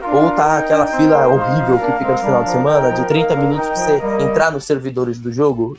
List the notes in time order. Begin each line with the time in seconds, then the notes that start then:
0.00 D4 F4 A#4 F5
0.46 D#4 G5
0.69 D4
0.91 C4 C5
1.11 A#3
1.34 G#3 F5
1.56 F3
1.76 A#3 D4 A#4
2.00 G#3 C4
2.21 G3 D4
2.45 F3
2.65 D#3 D#4 G5
2.88 F3
3.08 D#3 A#3 F5
3.34 D3
3.54 D#3 D#4 G5
3.74 F3
3.99 G3 A#3 D#5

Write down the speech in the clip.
Ou tá aquela fila horrível que fica de final de semana, de 30 minutos pra você entrar nos servidores do jogo.